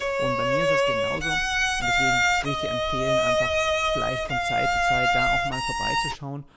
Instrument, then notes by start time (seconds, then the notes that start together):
violin
0.00 C#5
1.21 F#5
1.81 F5
2.44 D#5
4.29 F5
5.51 A#5